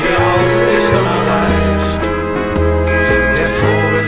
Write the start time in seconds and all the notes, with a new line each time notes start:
0.00 A#3 F4 A#4 C#5
0.51 G#3
0.99 G3 D#4 D#5
2.00 G#3 G#4 C5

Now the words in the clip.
die Aussicht unerreicht. Der Vogel